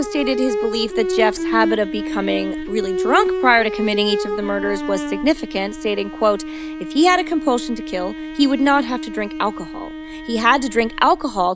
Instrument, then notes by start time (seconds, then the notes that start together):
viola
0.00 G#4
0.89 F#4
1.36 E4
1.79 D#4
2.66 F#4
3.53 G#4
4.40 D4
5.33 D#4